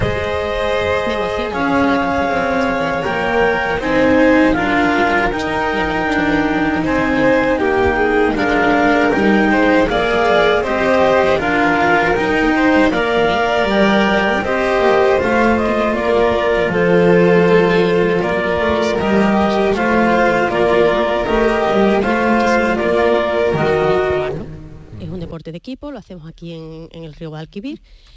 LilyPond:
<<
  \new Staff \with { instrumentName = "clarinet" } { \time 4/4 \tempo 4 = 79 dis''2 f''2 | g''4 gis''4 f''4 g''4~ | g''4 gis''4 g''4 f''4 | g''4 f''4 dis''4 f''4 |
g''4 f''4 g''4 dis''4 | f''8 dis''8 d''4 c''2 | d''4 dis''4 f''4 d''4 | dis''4 f''4 d''4 dis''4 | }
  \new Staff \with { instrumentName = "violin" } { \time 4/4 c''2 cis''2~ | cis''4 c''4 ais'2~ | ais'4 c''4 g'8 gis'8 ais'4~ | ais'8 c''8 d''4 c''4 ais'4~ |
ais'8 c''8 d''2 c''4~ | c''4 ais'4 a'2 | ais'2 c''4 ais'4~ | ais'4 c''4 ais'2 | }
  \new Staff \with { instrumentName = "cello" } { \time 4/4 gis'1 | ais'4 dis'4 f'4 dis'4~ | dis'2. d'4 | dis'4 gis'4 g'4 f'4 |
dis'4 ais'2 g'4 | f'1~ | f'4 g'4 f'2 | g'4 f'2 fis'4 | }
  \new Staff \with { instrumentName = "double bass" } { \time 4/4 gis2 cis'4 c'4 | ais4 c'4 d'4 dis'4 | d'4 c'4 ais4 gis4 | g8 gis8 ais4 c'4 d'4 |
dis'4 ais4 g4 c'8 ais8 | a4 ais4 f2 | ais8 a8 g4 a4 ais4 | a8 g8 a4 ais4 dis4 | }
>>